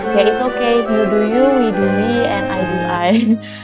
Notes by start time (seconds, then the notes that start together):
0.00 A3 A4 C5 F#5
0.44 B3 G4 D5
0.85 C4 C5 E5
1.10 B4
1.28 D4 A4 F#5
1.71 G3 B4 G5
2.14 C4 D#4 C5
2.57 F3 G#5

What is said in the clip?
ya it's okay. You do you, we do we, and I do I.